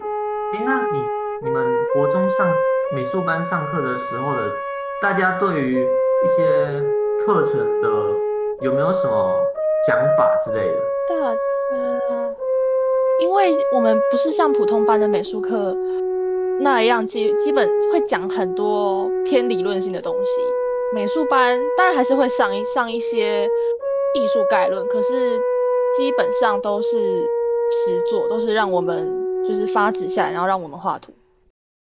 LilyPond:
\new Staff \with { instrumentName = "horn" } { \time 4/4 \tempo 4 = 63 gis'4. ais'8 c''4 cis''4~ | cis''2 c''4 gis'4~ | gis'4 cis''4 dis''4 cis''4~ | cis''4 c''4 cis''4 gis'4 |
fis'2 gis'4 fis'4~ | fis'4 b'2. | ais'4 cis''4 b'2 | ais'2 fis'2 | }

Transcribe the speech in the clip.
哎，那你你们国中上美术班上课的时候的，大家对于一些课程的有没有什么想法之类的？大家，因为我们不是像普通班的美术课那样基基本会讲很多偏理论性的东西，美术班当然还是会上一上一些艺术概论，可是基本上都是实作，都是让我们。就是发纸下来，然后让我们画图，